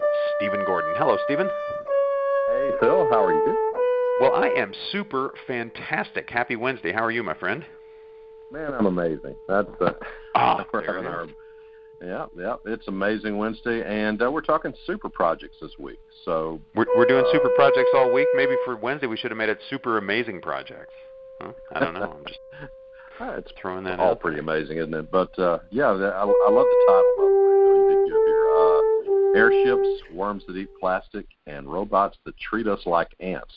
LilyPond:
\new Staff \with { instrumentName = "horn" } { \time 4/4 \tempo 4 = 64 d''2 cis''4 a'4 | b'4 a'2.~ | a'1~ | a'1~ |
a'2 b'2 | c''1~ | c''1 | b'4 g'4 a'4 g'4 | }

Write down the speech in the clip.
Stephen Gordon. Hello, Stephen. Hey, Phil. How are you? Well, I am super fantastic. Happy Wednesday. How are you, my friend? Man, I'm amazing. That's uh, ah, we're having our yeah, yeah. It's amazing Wednesday, and uh, we're talking super projects this week. So we're we're doing uh, super projects all week. Maybe for Wednesday we should have made it super amazing projects. Huh? I don't know. I'm just it's throwing that all pretty there. amazing, isn't it? But uh, yeah, I, I love the title by the way, Phil. You did good here. Uh, airships, worms that eat plastic, and robots that treat us like ants.